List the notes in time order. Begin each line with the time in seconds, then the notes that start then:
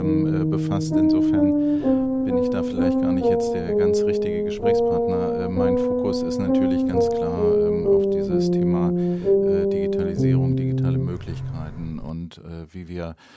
0.00 D#3
0.91 D#4
1.34 D4
1.83 C4
2.29 B3
2.77 C4
3.21 A#3
3.66 G#3
4.62 A#3
5.56 B3
6.47 C4
6.93 A#3
7.36 G#3
7.84 G3
8.28 F3
9.23 G3
10.17 C3